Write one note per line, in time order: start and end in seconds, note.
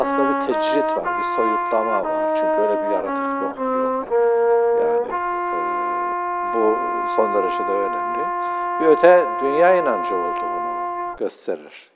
0.01 0.50 C#4
0.50 1.01 D#4
1.04 2.03 F4
2.03 3.04 D#4
3.04 3.55 C#4
3.55 4.06 C4
4.07 5.08 A#3
5.10 11.18 F4